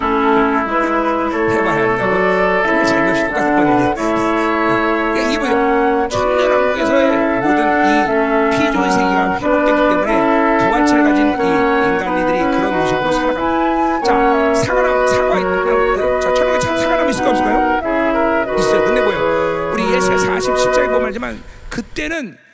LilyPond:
<<
  \new Staff \with { instrumentName = "flute" } { \time 4/4 \tempo 4 = 91 a'4 b'4 cis''4 d''4 | e''4 fis''4 e''2~ | e''16 fis''4 d''4 e''4 fis''8.~ | fis''16 e''4 fis''4 d''4 e''8.~ |
e''16 fis''2.~ fis''8.~ | fis''16 gis''4 fis''8 e''8 dis''4 cis''8.~ | cis''16 dis''4 e''8. fis''4 e''4 | dis''4 cis''2 dis''4 | }
  \new Staff \with { instrumentName = "oboe" } { \time 4/4 e'2 a'2~ | a'4. b'8 cis''2~ | cis''4~ cis''16 b'4. a'4~ a'16~ | a'4~ a'16 ais'4 b'4 a'8.~ |
a'8. b'8 cis''4 b'4.~ b'16~ | b'4~ b'16 cis''4 b'4 ais'8 cis''16~ | cis''16 b'2~ b'16 ais'8 gis'8 ais'8 | b'2 ais'4 b'4 | }
  \new Staff \with { instrumentName = "clarinet" } { \time 4/4 cis'4 e'2 fis'4 | e'4 d'4 e'2~ | e'16 cis'4 fis'4 e'4 d'8.~ | d'16 cis'2 d'4 e'8.~ |
e'16 d'4 cis'4 dis'8 e'8 fis'8 dis'16~ | dis'16 e'4 cis'4 fis'4.~ fis'16~ | fis'4~ fis'16 e'8. dis'4 e'4 | fis'4 gis'4 fis'2 | }
  \new Staff \with { instrumentName = "bassoon" } { \time 4/4 a4 gis4 a4 fis4 | cis4 d4 a2~ | a16 ais4 b4 cis'4 d'8.~ | d'16 a4 fis4 b4 cis'8.~ |
cis'16 d'4 ais4 b8 cis'8 dis'8 b16~ | b16 e'4 ais4 b4 fis8 ais16~ | ais16 b4.~ b16 b,4 cis4 | dis4 e4 fis4 b4 | }
>>